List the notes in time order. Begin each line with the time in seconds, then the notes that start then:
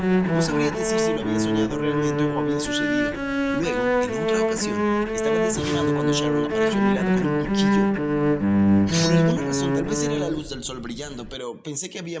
0.00 F#3
0.27 E3
0.48 D3
0.73 A3
1.22 A2
1.69 D3
2.65 D4
3.15 C#4
3.63 B3
4.08 A3
4.60 G#3
5.07 A3
5.56 D3
6.50 A3
6.72 G3
7.00 F#3
7.21 D3
7.47 G3
7.97 D3
8.40 G2
8.89 E3
9.36 C#3
9.85 D3